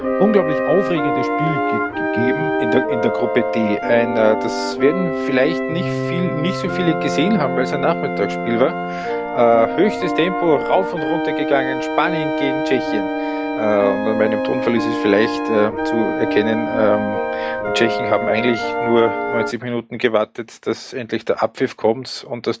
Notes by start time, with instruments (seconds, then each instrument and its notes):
0.00 tuba C4, trombone G4, horn C5, trumpet D#5
0.94 tuba D4, trombone F4, horn A#4, trumpet F5
1.41 horn G#4
1.90 trombone D#4, tuba D#4, horn G4, trumpet G5
2.82 tuba A3, horn C5
2.90 trumpet F5
3.80 tuba B3, trombone D4, horn G4
4.76 tuba C4, trombone C4, trumpet E5
5.71 tuba C3
6.66 tuba F3, horn A4, trumpet F5
9.02 tuba A#3, trombone D4, horn A#4
9.51 tuba C4, trombone D#4
9.99 tuba D4, trombone F4
10.48 tuba A#3, trombone D4
10.93 tuba D#4, trombone D#4, trumpet G5
12.84 tuba D4
13.79 tuba C4, horn C5, trumpet G#5
14.73 tuba D4, trombone F4, horn A#4
15.71 trombone D#4, tuba D#4, trumpet G5
16.22 tuba D4
16.67 tuba C4, horn C5
17.12 tuba A#3
17.61 tuba G#3, trumpet F5
18.56 tuba A#3, trombone D4, horn A#4
19.06 horn G#4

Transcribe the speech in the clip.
unglaublich aufregendes Spiel ge gegeben in der, in der Gruppe D. Ein, äh, das werden vielleicht nicht viel, nicht so viele gesehen haben, weil es ein Nachmittagsspiel war. Äh, höchstes Tempo, rauf und runter gegangen, Spanien gegen Tschechien. Äh, und an meinem Tonfall ist es vielleicht äh, zu erkennen, ähm, die Tschechen haben eigentlich nur 90 Minuten gewartet, dass endlich der Abpfiff kommt und dass